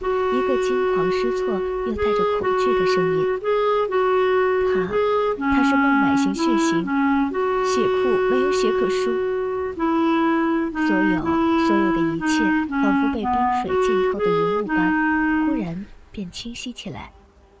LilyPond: \new Staff \with { instrumentName = "clarinet" } { \time 4/4 \tempo 4 = 123 fis'1 | gis'4 fis'2 gis'4 | fis'2 gis'4 cis'4~ | cis'4 e'4 cis'4 fis'4~ |
fis'1 | e'2 dis'4 e'4~ | e'4 dis'4 cis'4 b4 | fis'4 gis'4 dis'2 | }